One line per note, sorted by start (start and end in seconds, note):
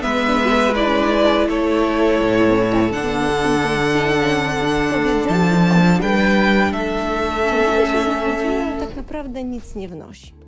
0.00 1.48 G#3
0.00 0.72 B3
0.00 1.47 B4
0.00 0.74 E5
0.74 2.92 E4
0.74 1.47 D5
1.48 2.20 A3
1.48 6.00 A4
1.48 2.92 C#5
2.21 2.91 A2
2.91 5.26 D3
2.91 7.42 D4
2.91 5.27 F#5
5.27 6.01 F3
5.27 6.00 A5
6.00 6.72 G3
6.00 6.71 B4
6.00 6.72 G5
6.71 8.89 A3
6.71 8.88 A4
6.71 8.89 E5
7.42 8.87 C#4